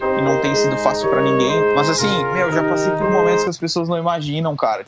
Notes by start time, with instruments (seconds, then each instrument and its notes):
0.00 tuba C4, trombone D#4, horn G4, trumpet C5
0.25 tuba A#3
0.52 tuba G#3, horn G#4
1.00 tuba G3, horn A#4, trumpet C#5
1.47 tuba G#3, horn G#4, trumpet C5
1.97 tuba C#3, trombone F4, trumpet A#4
2.48 tuba D#3, trombone D#4, horn G4
3.00 tuba G#3, horn G#4, trumpet C5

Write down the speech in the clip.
E não tem sido fácil para ninguém. Mas assim, meu, já passei por momentos que as pessoas não imaginam, cara.